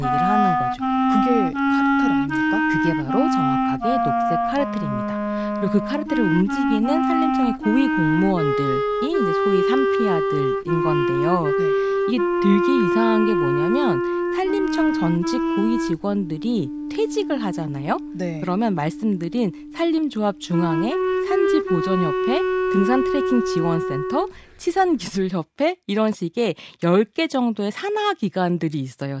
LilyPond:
\new Staff \with { instrumentName = "clarinet" } { \time 4/4 \tempo 4 = 79 b4 c'4 cis'4 dis'4 | c'4 ais4 gis2 | dis'8 cis'8 c'4 dis'4 gis'4 | g'2 f'4 g'4 |
f'2. dis'4 | e'4 d'2.~ | d'2. e'8 fis'8 | g'8 fis'2.~ fis'8 | }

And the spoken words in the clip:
얘기를 하는 거죠. 그게 카르텔 아닙니까? 그게 바로 정확하게 녹색 카르텔입니다. 그리고 그 카르텔을 움직이는 산림청의 고위 공무원들 이 이제 소위 산피아들인 건데요. 네. 이게 되게 이상한 게 뭐냐면 산림청 전직 고위 직원들이 퇴직을 하잖아요. 네. 그러면 말씀드린 산림조합 중앙회, 산지보전협회, 등산 트레킹 지원센터, 치산기술협회 이런 식의 10개 정도의 산하 기관들이 있어요.